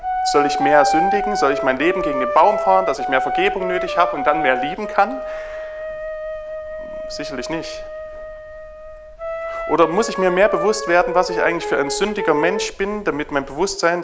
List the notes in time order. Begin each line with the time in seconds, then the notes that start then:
0.00 F#5
0.59 G5
1.17 F#5
1.47 E5
1.78 D5
2.35 E5
2.95 F#5
3.59 E5
3.86 D5
4.14 F#5
4.73 D#5
9.18 E5
9.79 C#5
10.41 D5
10.66 C#5
10.98 B4
11.26 A4
11.58 G#4
12.15 A4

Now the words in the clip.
Soll ich mehr sündigen? Soll ich mein Leben gegen den Baum fahren, dass ich mehr Vergebung nötig habe und dann mehr lieben kann? Sicherlich nicht. Oder muss ich mir mehr bewusst werden, was ich eigentlich für ein sündiger Mensch bin, damit mein Bewusstsein